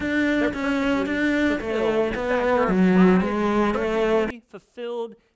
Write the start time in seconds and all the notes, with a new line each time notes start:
0.00 D4
0.53 C#4
1.05 D4
1.60 A3
2.14 B3
2.67 F#3
3.20 G#3
3.74 A3